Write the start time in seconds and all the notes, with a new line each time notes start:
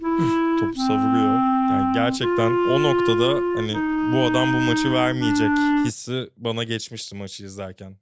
0.00 E4
0.73 C4
2.19 F4
3.70 D#4
5.17 D4